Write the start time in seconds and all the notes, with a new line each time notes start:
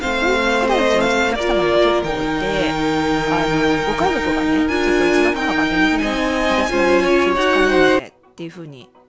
0.00 A3 C4 C5 F5
0.70 D#5
1.00 F5
1.34 A#3 F4 A#4 D5
2.03 D#3 D#4 G5
4.04 D#4
4.67 D4 F4 G#5
5.34 D#4 G5
5.98 C4 D#5 G#5
6.69 C#4 F4 C5
7.02 C#5
7.35 D#4 F#4 F#5
7.69 C5